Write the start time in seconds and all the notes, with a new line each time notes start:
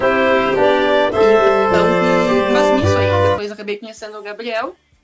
0.00 C4 E4 G4 C5
0.54 B3 D4
0.61 D5
1.11 A3 A4 C5 E5
1.40 G3
1.69 F3 D5
2.27 G3 G4
2.53 D4
2.81 G2 G4 B4
3.10 F4